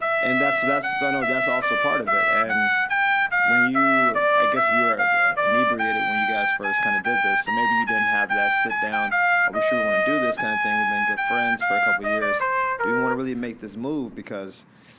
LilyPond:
\new Staff \with { instrumentName = "trumpet" } { \time 4/4 \tempo 4 = 145 e''2 fis''4 e''4 | d''4 e''4 fis''4 g''4 | f''4 e''4 d''4 e''4 | f''4 d''4 g''2 |
gis''4 g''4 ais''4 gis''4 | g''4 gis''8 g''8 f''4 dis''4~ | dis''4 gis''2 g''4 | f''4 dis''8 d''8 c''4 ais'4 | }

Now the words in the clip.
and that's that's I know that's also part of it. And when you, I guess if you were inebriated when you guys first kind of did this, so maybe you didn't have that sit down are we sure we want to do this kind of thing? We've been good friends for a couple years. Do we want to really make this move? Because